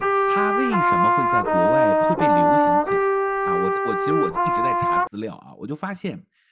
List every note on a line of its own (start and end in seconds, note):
0.00 0.72 G4
0.72 1.44 F4
1.45 2.17 D#4
2.19 2.86 D4
2.86 4.31 G4
4.35 5.07 F4